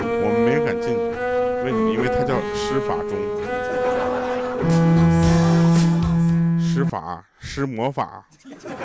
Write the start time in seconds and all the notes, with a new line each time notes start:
0.00 A#3
1.14 B3
1.70 A3
2.01 B3
2.31 G#3
3.45 B3
4.62 E3